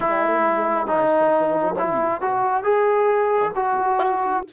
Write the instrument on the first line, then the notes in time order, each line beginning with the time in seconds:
trombone
0.00 E4
0.86 D#4
1.78 E4
2.21 F#4
2.63 G#4
3.55 F#4